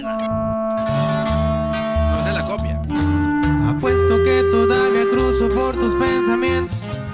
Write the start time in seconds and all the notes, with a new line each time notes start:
0.00 A3
2.87 D4
3.82 G4
5.72 F4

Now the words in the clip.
va. No, esa es la copia. Apuesto que todavía cruzo por tus pensamientos.